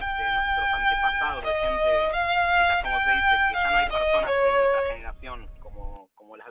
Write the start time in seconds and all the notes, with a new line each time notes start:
0.00 G5
1.43 D#5
2.12 F5
2.84 G5
3.53 F5
3.90 D#5
4.26 C#5